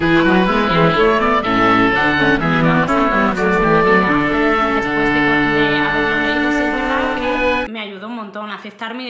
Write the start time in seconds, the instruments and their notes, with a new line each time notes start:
0.00 cello E3, viola E4, oboe G#4 B4
0.23 cello F#3, oboe F#4
0.46 cello G#3, viola B3, oboe E4
0.70 cello E3, viola G#3
0.94 viola A3, cello A3, oboe C#5
1.19 viola B3, oboe D5
1.42 cello A2, viola C#4, oboe A4 E5
1.92 cello D3, viola D4, oboe F#5
2.17 viola C#4
2.39 cello E3, viola B3, oboe G#4 E5
2.62 oboe F#4 D5
2.85 cello A3, viola C#4, oboe E4 C#5
3.12 cello G3, viola B3
3.33 cello F#3, viola A3, oboe F#4 D5
3.62 cello E3, oboe G4
3.83 cello F#3, oboe A4
4.07 cello D3, viola D4
4.32 cello A3, oboe E5
4.59 viola C#4
4.81 cello D3, viola D4, oboe F#5
6.24 cello D4
6.71 cello C4
7.18 cello B3, oboe B4 G#5